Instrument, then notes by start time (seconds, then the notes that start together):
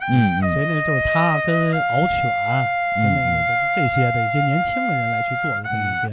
trumpet
0.00 G5
0.42 D#5
1.72 F5
5.64 F#5